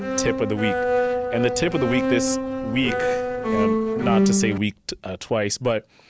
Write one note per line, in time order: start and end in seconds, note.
0.00 0.57 C4
0.57 1.71 B3
1.71 2.85 C4
2.86 3.43 B3
3.43 4.01 A3
4.01 4.58 G3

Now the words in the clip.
tip of the week. And the tip of the week this week, and not to say week t- uh, twice, but